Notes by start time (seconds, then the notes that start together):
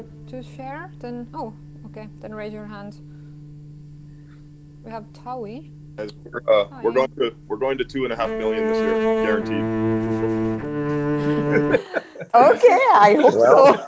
0.00 D3
8.25 A3
9.41 A2
10.61 D3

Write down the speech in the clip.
to share, then oh, okay, then raise your hand. We have Tawi. As we're, uh, we're going to we're going to two and a half million this year, guaranteed. okay, I hope well, so.